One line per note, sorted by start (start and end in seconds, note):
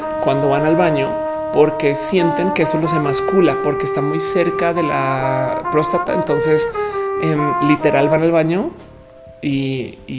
0.00 2.16 D#4
2.16 2.60 D4
2.61 2.83 D#4
2.84 3.03 F4
3.03 4.75 G4
4.75 5.18 F4
5.21 5.63 D#4
5.63 6.06 F4
6.08 6.28 D#4
6.28 6.71 A#4
6.73 6.92 G#4
6.92 7.35 G4
7.37 7.79 F4
7.79 8.22 D#4